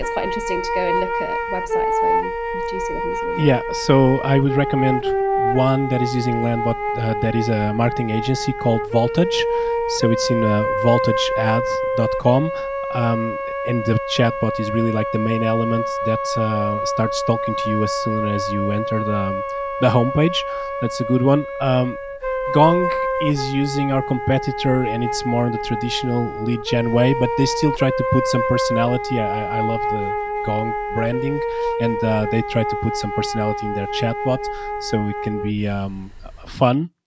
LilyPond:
\new Staff \with { instrumentName = "flute" } { \time 4/4 \tempo 4 = 54 ais'4. a'8 ais'2 | gis'8 g'8 gis'2. | ais'4 c''2 cis''4~ | cis''1~ |
cis''1 | c''4 gis'2. | ais'4 c''4 gis'2 | ais'4 gis'2. | }